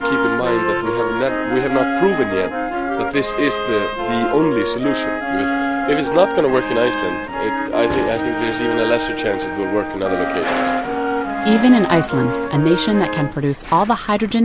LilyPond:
<<
  \new Staff \with { instrumentName = "flute" } { \time 4/4 \tempo 4 = 144 ais'4 c''4 cis''4 dis''8 f''16 fis''16 | f''4 dis''4 f''4. dis''8~ | dis''4. f''4 cis''4 dis''8~ | dis''8 f''2 g''4 gis''8~ |
gis''4. ais''4 gis''4 g''8~ | g''1 | dis''4 f''4 fis''4 f''4 | dis''4 cis''2 c''4 | }
  \new Staff \with { instrumentName = "oboe" } { \time 4/4 f'4 a'4 ais'4 gis'4~ | gis'2. ais'8 c''8~ | c''2~ c''8 ais'4 gis'8~ | gis'2~ gis'8 ais'4 c''8~ |
c''4. gis'4 ais'4.~ | ais'1 | g'4 gis'4 ais'4 gis'4~ | gis'8 fis'8 f'4 ais'4 gis'4 | }
  \new Staff \with { instrumentName = "clarinet" } { \time 4/4 cis'4 f'2 dis'4 | cis'4 c'8 cis'8 dis'8 f'8 g'8 gis'8~ | gis'4. f'2 dis'8~ | dis'8 cis'2. dis'8~ |
dis'4. cis'8 dis'8 f'4 dis'8~ | dis'1 | ais4 c'4 cis'2 | c'4 cis'4 dis'2 | }
  \new Staff \with { instrumentName = "bassoon" } { \time 4/4 ais4 f4 ais4 c'4 | cis'4 gis8 ais8 c'8 cis'4 gis8~ | gis4. a4 ais4 c'8~ | c'8 cis'4. c'8 ais4 gis8~ |
gis4. cis'4 d'4 dis'8~ | dis'8 dis2~ dis8 dis'4 | cis'4 c'4 ais4 gis8 fis8 | gis4 ais4 dis4 gis4 | }
>>